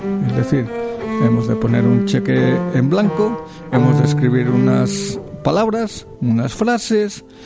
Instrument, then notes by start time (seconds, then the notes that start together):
double bass
0.00 G3
0.31 C4
0.66 A#3
1.01 A3
1.68 G3
2.39 F3
3.05 D#3
3.77 D3
4.46 G3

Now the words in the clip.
Es decir, hemos de poner un cheque en blanco, hemos de escribir unas palabras, unas frases,